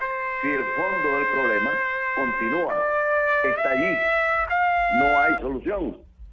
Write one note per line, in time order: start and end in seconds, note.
0.00 2.69 C5
2.69 3.56 D5
3.56 4.46 E5
4.49 5.38 F5